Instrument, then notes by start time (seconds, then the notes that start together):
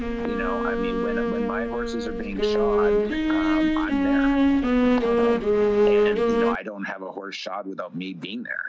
viola
0.00 A#3
2.38 G#3
3.10 D#4
3.88 C#4
4.63 B3
5.01 A#3
5.42 G#3
6.16 A#3